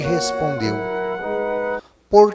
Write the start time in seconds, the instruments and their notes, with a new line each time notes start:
0.00 tuba A#3, trombone F#4, horn C#5, trumpet F#5
0.59 tuba F#3, trombone E4, horn A#4
1.20 tuba G#3, trombone D#4, horn B4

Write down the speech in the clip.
respondeu: Por